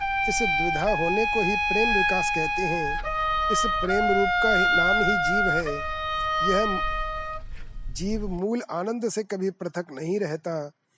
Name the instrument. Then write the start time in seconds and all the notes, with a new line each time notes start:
oboe
0.00 G5
0.86 G#5
3.04 D#5
3.88 F5
5.65 D#5